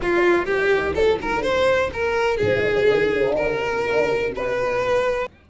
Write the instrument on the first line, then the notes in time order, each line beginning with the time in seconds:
violin
0.02 F4
0.45 G4
0.94 A4
1.21 A#4
1.42 C5
1.93 A#4
2.37 G#4
3.36 A#4
4.35 B4